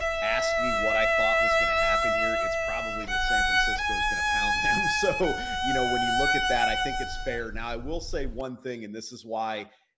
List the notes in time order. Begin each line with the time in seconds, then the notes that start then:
0.00 E5
3.07 F#5
3.78 G#5
5.23 F#5